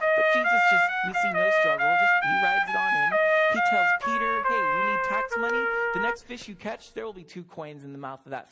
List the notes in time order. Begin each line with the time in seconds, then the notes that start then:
0.00 D#5
0.44 F5
0.88 F#5
1.13 F5
1.33 D#5
1.78 F5
2.21 G5
2.66 G#5
3.11 D#5
3.55 F5
4.01 C#5
4.44 C5
5.30 A#4